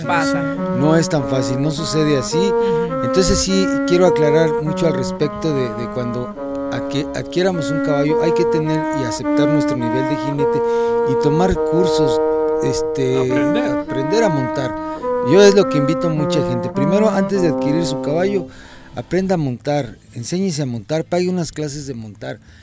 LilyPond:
\new Staff \with { instrumentName = "bassoon" } { \time 4/4 \tempo 4 = 104 cis'4 fis4 cis4 gis4 | ais4 c'4 cis'4 ais4 | fis4 gis2 cis4~ | cis4 cis'4 ais4 dis'4 |
d'4 dis'4 ais2 | dis2. d'4 | dis'2 b4 c'4 | f4 g4 c2 | }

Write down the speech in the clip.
No pasa. No es tan fácil, no sucede así. Entonces sí, quiero aclarar mucho al respecto de, de cuando adquiéramos un caballo, hay que tener y aceptar nuestro nivel de jinete y tomar cursos, este, aprender, aprender a montar. Yo es lo que invito a mucha gente. Primero, antes de adquirir su caballo, aprenda a montar, enséñese a montar, pague unas clases de montar.